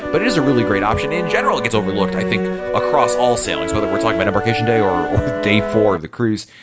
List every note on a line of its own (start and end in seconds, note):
0.00 0.85 B3
0.00 0.87 D4
0.00 0.86 F#4
0.00 1.71 D5
0.85 1.71 G#3
0.85 1.73 B3
0.85 1.72 G#4
1.71 2.56 F#3
1.71 3.44 F#4
1.71 2.57 A#4
1.71 2.57 C#5
2.56 3.42 B3
2.56 3.43 B4
2.56 3.43 D5
3.43 4.29 C#4
3.43 4.29 E4
3.43 5.14 A4
3.43 4.28 E5
4.28 5.14 D4
4.28 5.58 D4
4.28 5.12 F#5
5.12 5.97 G#3
5.12 5.97 B4
5.12 5.97 E5
5.59 5.97 B3